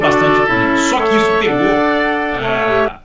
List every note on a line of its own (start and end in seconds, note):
0.00 0.44 D4
0.00 0.47 F#4
0.00 0.95 A4
0.00 0.46 D5
0.46 0.97 C#4
0.46 0.95 E4
0.46 1.42 E5
0.97 1.45 A3
0.97 2.66 A4
0.97 1.44 C#5
1.44 2.40 D4
1.44 2.41 D5
1.44 2.41 F#5
2.40 2.88 A3
2.40 2.88 C#5
2.40 2.88 E5
2.68 2.88 G4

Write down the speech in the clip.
bastante a corrida. Só que isso pegou uh,